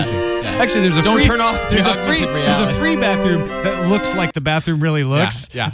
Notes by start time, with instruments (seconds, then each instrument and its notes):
0.00 cello A#3, viola F4, violin D5 A#5
0.43 cello C4, viola D#4, violin C5 G#5
0.65 cello D4, viola F4
0.87 cello D#4, viola G4, violin A#4 G5
1.08 viola A4, violin C5
1.28 cello A#3, viola A#4, violin D5 F5
1.52 viola G#4
1.72 cello B3, viola G4, violin G5
1.95 violin F5
2.16 cello C4, violin C5 D#5
2.59 cello G3, violin B4 D5
3.46 cello C4, violin C5 E5
3.90 viola D#4, violin F5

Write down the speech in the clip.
using. Yeah. Actually, there's a Don't free, turn off the there's a augmented free, There's a free bathroom that looks like the bathroom really looks, yeah.